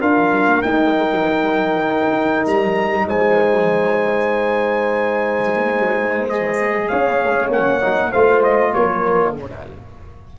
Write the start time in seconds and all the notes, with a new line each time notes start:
0.00 D4 F4 A#4 F5
0.62 D#4 G5
2.46 G3 A#5
3.06 G#3 C5 G#5
6.29 G#4 D#5
6.88 C#4 C#5 F5
7.48 A#3 C#4 F#5
7.81 D#4
8.11 A3 F4 C5 F5
8.43 D#5
8.73 A#3 A#4 C#5